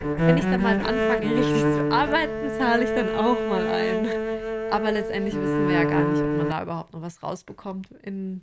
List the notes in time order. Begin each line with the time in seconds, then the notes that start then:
0.02 D3
0.18 E3
0.41 F#3
0.59 G3
0.83 A3
1.22 D3
2.05 A3
5.31 D3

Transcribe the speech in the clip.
wenn ich dann mal anfange, richtig zu arbeiten, zahle ich dann auch mal ein. Aber letztendlich wissen wir ja gar nicht, ob man da überhaupt noch was rausbekommt, in,